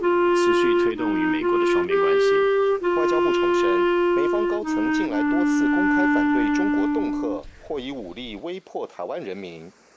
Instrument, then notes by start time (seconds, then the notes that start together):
clarinet
0.00 F4
0.94 D#4
1.40 F4
1.87 G4
2.80 F4
4.61 D#4
5.09 D4